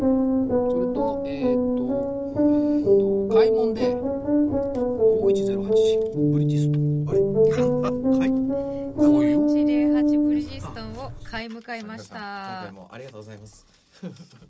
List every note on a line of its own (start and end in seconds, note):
0.00 0.47 C4
0.49 0.95 B3
0.95 1.41 C#4
1.41 1.87 B3
1.87 2.35 C#4
2.35 2.82 D4
2.85 3.29 G3
3.29 3.76 A3
3.79 4.02 B3
4.02 4.24 C#4
4.24 4.48 D4
4.51 4.74 C#4
4.74 4.97 B3
4.97 5.21 A3
5.21 5.67 G3
5.67 6.14 A3
6.14 7.08 D3
7.11 7.34 G3
7.34 7.56 A3
7.56 8.03 B3
8.03 8.47 C4
8.47 8.95 C#4
8.97 10.39 D4